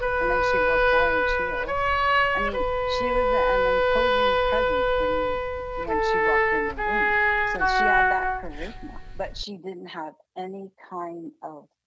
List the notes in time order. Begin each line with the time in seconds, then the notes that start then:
0.00 B4
1.67 C#5
2.52 B4
5.87 A4
6.77 G#4
7.59 F#4